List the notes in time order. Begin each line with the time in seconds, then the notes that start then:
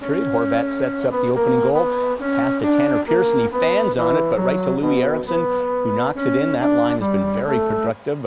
0.01 C#4
1.10 B3
1.35 A#3
1.72 B3
2.19 C#4
2.62 D4
3.06 A#3
3.51 B3
3.96 E3
4.36 F#3
4.79 B2
5.26 B3
6.14 C#4
6.59 D4
6.99 G3
7.46 A3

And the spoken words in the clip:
period, Horvat sets up the opening goal. Pass to Tanner Pearson. He fans on it, but right to Loui Eriksson, who knocks it in. That line has been very productive.